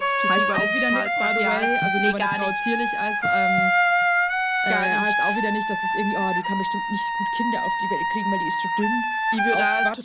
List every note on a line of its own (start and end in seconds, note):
0.00 0.53 C#5
0.53 1.05 D#5
1.05 1.58 F5
1.61 2.14 G5
2.19 3.22 G#5
3.22 4.29 F5
4.29 4.82 F#5
4.82 5.35 G#5
5.35 6.42 A5
6.43 8.81 A#5
8.81 9.35 A5
9.37 9.90 G5